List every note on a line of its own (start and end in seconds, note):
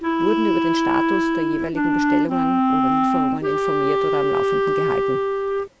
0.00 1.70 E4
1.72 2.26 D4
2.26 3.40 C4
3.41 5.67 G4